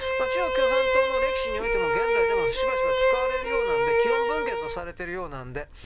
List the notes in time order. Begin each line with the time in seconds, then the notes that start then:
0.00 C5
1.62 A#4
2.55 C5
3.43 A#4